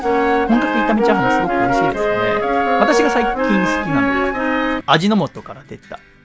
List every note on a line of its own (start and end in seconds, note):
0.00 0.47 A#3
0.00 0.48 C#4
0.00 0.47 C#5
0.00 0.48 F#5
0.47 0.95 G#3
0.47 0.96 D#4
0.47 0.95 C5
0.47 0.98 G#5
0.96 1.20 A#3
0.96 1.20 C#4
0.96 1.47 A#4
0.96 1.45 F#5
1.20 1.44 C4
1.20 1.44 D#4
1.45 1.94 C#4
1.45 1.69 F4
1.45 1.68 G#4
1.45 1.93 F5
1.68 1.94 F#4
1.68 1.92 A#4
1.93 2.42 G#3
1.93 2.90 G#4
1.93 2.41 C5
1.93 2.41 D#5
2.41 2.65 C#4
2.41 3.37 C#5
2.41 2.89 F5
2.65 2.89 C4
2.89 3.33 A#3
2.89 3.35 A#4
2.89 3.36 F#5
3.33 3.57 C4
3.33 3.83 D#4
3.33 3.85 C5
3.33 4.80 G#5
3.62 3.86 G#3
3.84 4.08 C#4
3.84 4.32 C#4
3.84 4.33 C#5
4.08 4.32 F#4
4.32 4.80 C4
4.32 4.81 D#4
4.32 4.81 D#5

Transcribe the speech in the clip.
本格炒めチャーハンもすごく美味しいですね。私が最近好きなのは、味の素から出た、